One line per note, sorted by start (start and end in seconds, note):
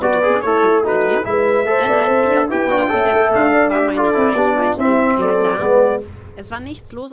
0.00 0.42 B3
0.00 0.22 F#4
0.00 0.41 B4
0.00 0.41 D5
0.22 0.43 G#4
0.41 1.25 A3
0.41 0.83 E4
0.41 0.84 A4
0.41 0.82 C#5
0.83 1.23 D#4
0.83 1.24 F#4
0.83 1.25 B4
1.23 1.64 G#3
1.23 1.65 E4
1.23 1.68 B4
1.23 2.49 E5
1.64 1.85 A3
1.64 2.49 A4
1.64 1.86 C5
1.86 2.07 B3
1.86 2.05 D5
2.05 2.27 C4
2.05 2.46 C5
2.27 2.48 D4
2.48 2.69 E4
2.48 2.69 G4
2.48 2.90 B4
2.48 3.32 G5
2.69 2.90 D4
2.69 2.80 F#4
2.80 2.88 F4
2.88 3.12 C#4
2.88 3.71 A4
2.88 3.52 E5
3.13 3.34 A3
3.34 4.15 D4
3.34 3.70 F5
3.52 3.94 D5
3.70 3.94 G4
3.70 3.90 E5
3.95 4.14 F4
3.95 4.35 A4
3.95 4.78 D5
4.14 4.33 C4
4.14 4.35 E4
4.33 4.75 B3
4.33 4.78 D4
4.33 4.56 G4
4.57 4.76 F4
4.76 5.17 C4
4.76 5.59 C4
4.76 5.17 E4
4.76 5.20 E5
5.17 5.58 F#3
5.17 5.58 A4
5.17 6.03 D5
5.58 6.01 G#3
5.58 6.00 B3
5.58 5.99 B4